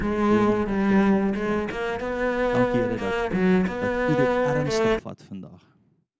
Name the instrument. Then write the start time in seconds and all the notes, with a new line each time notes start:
cello
0.01 G#3
0.66 G3
1.35 G#3
1.71 A#3
1.99 B3
2.97 A#3
3.32 F#3
3.66 B3
4.65 A3